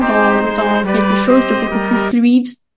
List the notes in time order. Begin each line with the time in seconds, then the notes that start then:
0.00 C4 D#4 G4 C5
0.44 G#3 C5
0.83 G3 G4 B4 D5
1.26 C4 C5 D#5
1.70 G3 A#4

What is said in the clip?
dans, dans quelque chose de beaucoup plus fluide